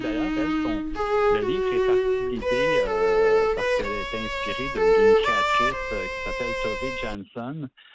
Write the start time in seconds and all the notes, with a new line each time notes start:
0.00 D#4
0.95 G#4
1.42 F#4
2.41 B4
2.86 A4
3.57 B4
3.84 C#5
4.76 A4
5.23 D5
5.71 C5